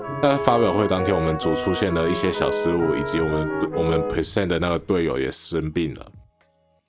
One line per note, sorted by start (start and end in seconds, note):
0.00 0.92 E4
0.00 0.93 G#4
0.00 1.40 C#5
0.07 0.49 C#3
0.49 0.70 C#4
0.70 0.94 B3
0.93 1.41 A#3
0.93 1.87 F#4
0.93 1.39 C#5
1.40 1.87 B3
1.40 1.64 B4
1.40 1.87 D#5
1.64 1.87 A#4
1.87 2.10 E3
1.87 2.32 E4
1.87 3.26 G#4
1.87 2.33 C#5
2.10 2.32 F#3
2.32 2.79 G#3
2.32 2.79 D#4
2.32 2.79 B4
2.79 3.27 C#3
2.79 3.27 E4
2.79 3.71 A#4
3.27 3.73 D#3
3.27 3.48 D#4
3.27 3.72 G4
3.48 3.69 C#4
3.69 4.19 G#3
3.69 4.15 B3
3.69 4.19 D#4
3.69 4.18 G#4